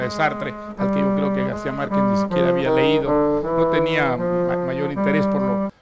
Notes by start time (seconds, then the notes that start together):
0.00 G#3
0.78 G3
1.50 G#3
1.89 G3
2.30 F3
2.63 D#3
3.05 D3
3.42 E3
4.17 F3
4.95 G3